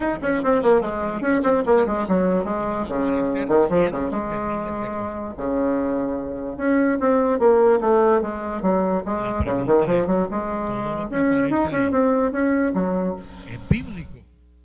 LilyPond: \new Staff \with { instrumentName = "bassoon" } { \time 4/4 \tempo 4 = 146 dis'8 cis'8 c'8 ais8 gis4 cis'8 c'8 | ais8 gis8 fis4 gis4 cis4~ | cis8 dis8 f8 cis8 gis2~ | gis4 cis2. |
cis'4 c'4 ais4 a4 | gis4 fis4 gis4 cis8 dis8 | f8 fis8 gis2 cis'4 | dis'8 cis'8 c'4 cis'4 fis4 | }